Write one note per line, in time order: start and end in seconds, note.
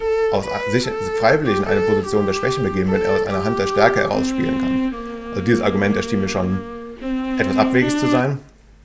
0.00 0.41 A4
0.42 0.82 B4
0.82 1.44 A4
1.45 1.65 G4
1.65 2.03 A4
2.03 2.85 G4
2.87 3.29 A4
3.29 4.11 G4
4.11 4.91 C4
4.91 6.97 A#3
7.01 7.81 C4
7.81 8.21 D4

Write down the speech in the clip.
aus sich freiwillig in eine Position der Schwäche begeben, wenn er aus einer Hand der Stärke heraus spielen kann? Also dieses Argument erschien mir schon etwas abwegig zu sein.